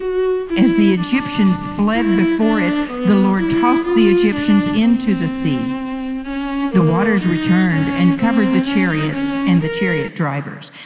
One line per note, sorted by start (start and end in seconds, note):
0.00 0.48 F#4
0.49 0.96 E4
0.96 1.92 D4
1.95 2.40 E4
2.40 2.87 D4
2.87 3.35 B3
3.39 3.84 E4
3.84 4.30 F4
4.30 4.78 D4
4.81 6.24 C4
6.24 6.71 C#4
6.71 7.19 A#3
7.21 7.69 D#4
7.69 8.17 C#4
8.18 8.64 C4
8.64 8.88 C#4
8.89 9.11 D#4
9.11 9.59 C#4
9.61 10.08 A#4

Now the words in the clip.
As the Egyptians fled before it, the Lord tossed the Egyptians into the sea. The waters returned and covered the chariots and the chariot drivers,